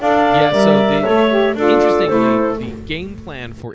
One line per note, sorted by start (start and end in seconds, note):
0.00 0.51 D4
0.00 0.50 A4
0.00 1.02 D5
0.00 0.52 F5
0.50 1.03 G3
0.50 1.02 A#4
0.50 1.56 E5
1.02 1.54 A3
1.02 1.28 A4
1.02 1.54 C#5
1.28 1.54 G4
1.54 2.06 D4
1.54 2.07 F4
1.54 2.61 A4
1.54 2.07 D5
2.07 2.62 A3
2.07 2.59 E4
2.07 2.59 C5